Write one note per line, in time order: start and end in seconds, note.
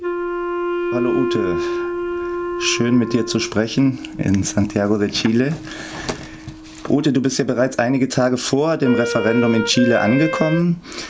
0.00 3.53 F4
3.53 8.82 D#4
8.82 9.71 A#4
9.74 10.62 C5